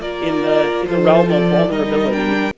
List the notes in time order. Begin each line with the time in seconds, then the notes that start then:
0.00 A#3 F4 A#4 D5
0.86 F3 A4 C5
1.29 D5
1.69 G3 D#4 A#4 D#5
2.11 D4 G5